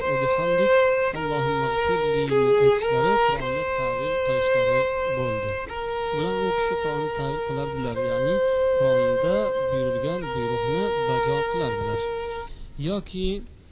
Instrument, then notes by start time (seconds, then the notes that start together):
violin
0.00 C5
1.14 A#4
2.28 G#4
2.81 A#4
3.40 C5
5.68 A#4
7.94 C5
10.20 A#4